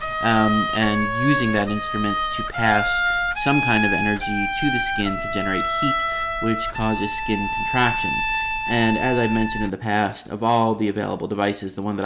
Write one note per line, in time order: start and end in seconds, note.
0.00 0.80 D#5
0.80 1.64 C#5
1.66 2.50 D#5
2.53 3.35 F5
3.35 4.19 G#5
4.20 5.04 G5
5.04 6.73 E5
6.74 9.70 A5